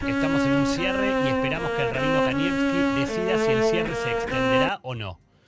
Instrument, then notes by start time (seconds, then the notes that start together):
cello
0.01 C#4
0.77 C4
1.55 A#3
1.96 C4
2.31 C#4
3.08 A3
3.87 A#3
4.30 C4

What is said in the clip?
Estamos en un cierre y esperamos que el rabino Kanievski decida si el cierre se extenderá o no.